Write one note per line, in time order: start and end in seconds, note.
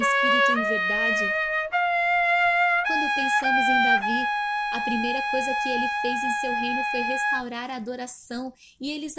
0.00 0.55 C#5
0.55 1.69 D#5
1.71 2.84 F5
2.84 3.41 G#5
3.43 4.00 G5
4.01 7.44 G#5